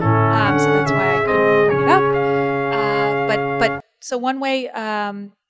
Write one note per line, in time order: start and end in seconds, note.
0.00 0.43 A2
0.00 1.24 C#4
0.00 0.43 E4
0.00 0.42 A4
0.43 0.85 D3
0.43 0.85 A4
0.43 0.85 F#5
0.85 1.28 C#3
0.85 3.80 G#4
0.85 1.27 E5
1.24 1.71 G#3
1.24 1.67 C4
1.24 1.69 D#5
1.69 3.80 C#3
1.69 3.80 C#4
1.69 2.11 C#5
2.13 3.80 F5